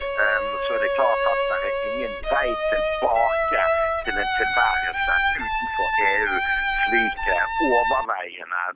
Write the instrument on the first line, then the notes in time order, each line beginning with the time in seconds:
violin
0.00 C#5
2.23 D#5
3.15 E5
4.04 F#5
4.92 G5
5.39 A5
6.25 G5
7.16 A5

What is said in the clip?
ehm, så er det klart at det er ingen vei tilbake til en tilværelse utenfor EU, slik overveiende